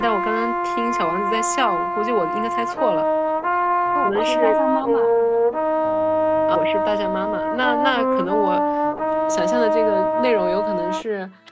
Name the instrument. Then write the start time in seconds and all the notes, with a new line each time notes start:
trombone
0.00 F4
2.76 D#4
3.43 F4
4.18 D#4
4.84 A#3
5.53 D#4
7.60 D4
7.94 C4
8.26 D4
8.98 D#4